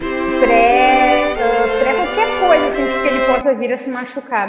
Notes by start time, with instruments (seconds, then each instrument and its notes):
0.00 cello C4, viola E4, violin G4 C5
0.68 cello B3, viola D4, violin D5
1.35 cello A3, viola A4, violin C5 F5
2.03 cello B3, viola G4, violin D5
2.73 cello C4, violin C5 E5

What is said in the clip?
Pré, uh, pré qualquer coisa, assim, tipo, que ele possa vir a se machucar.